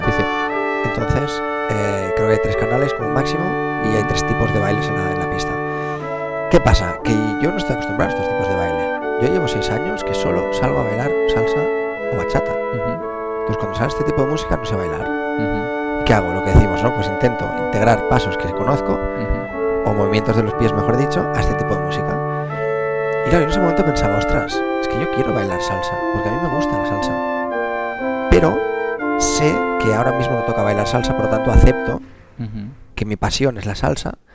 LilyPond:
<<
  \new Staff \with { instrumentName = "trumpet" } { \time 4/4 \tempo 4 = 60 d''8 e''8 fis''4 e''4 d''4~ | d''2 e''4 fis''4 | g''4 fis''4 e''2~ | e''4 cis''2 fis''4~ |
fis''2~ fis''8 e''4.~ | e''8 d''2 e''4 f''8~ | f''8 g''4 a''2 g''8~ | g''4 f''4 g''2 | }
  \new Staff \with { instrumentName = "horn" } { \time 4/4 a'4 d''4 cis''4 a'4~ | a'1 | b'4 fis'4 b'4 a'4 | b'4 a'2.~ |
a'4. b'2 a'8~ | a'2~ a'8 cis''4 d''8~ | d''8 c''2 d''4. | c''8 ais'8 a'4 d''4 c''8 ais'8 | }
  \new Staff \with { instrumentName = "trombone" } { \time 4/4 fis'8 g'8 a'4. g'8 fis'4~ | fis'2 e'4 d'4~ | d'2. cis'4 | e'2. d'4~ |
d'2.~ d'8 cis'8~ | cis'8 fis'2 a'4.~ | a'8 g'4 f'2~ f'8 | e'4 f'2 e'4 | }
  \new Staff \with { instrumentName = "tuba" } { \time 4/4 d'2 a4 d4~ | d2 cis'4 d'4 | b4 a4 g4 a4 | gis4 a2 d'4~ |
d'4 cis'8 b8 a8 g4 a8~ | a8 d2 a4 d'8~ | d'8 e'4 f'8 e'8 d'8 c'8 ais8 | c'8 a8 d'8 c'8 ais4 c'4 | }
>>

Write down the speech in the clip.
¿eh? Sí, sí. Entonces, eh, creo que hay tres canales como máximo y hay tres tipos de bailes en la, en la pista. ¿Qué pasa? Que yo no estoy acostumbrado a estos tipos de baile. Yo llevo seis años que solo salgo a bailar salsa o bachata. Entonces, cuando sale este tipo de música, no sé bailar. ¿Y qué hago? Lo que decimos, ¿no? Pues intento integrar pasos que conozco, o movimientos de los pies, mejor dicho, a este tipo de música. Y claro, yo en ese momento pensaba, ostras, es que yo quiero bailar salsa, porque a mí me gusta la salsa. Pero sé que ahora mismo no toca bailar salsa, por lo tanto acepto que mi pasión es la salsa,